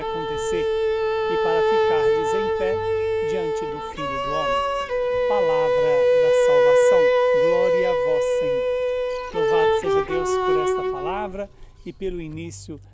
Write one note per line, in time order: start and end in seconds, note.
0.00 3.93 A4
3.96 4.89 C#5
4.89 9.31 B4
9.33 9.82 A4
9.83 10.08 G4
10.08 11.31 F#4